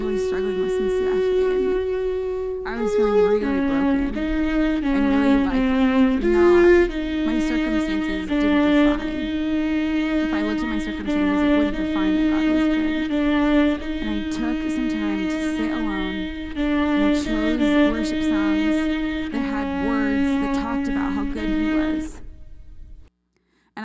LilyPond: \new Staff \with { instrumentName = "viola" } { \time 4/4 \tempo 4 = 87 fis'1 | gis'4 cis'4 dis'4 cis'4 | c'4 f'4 dis'2 | d'4 dis'2. |
d'4 dis'2 d'4 | dis'1 | d'4 dis'8 d'8 dis'2 | cis'2. dis'4 | }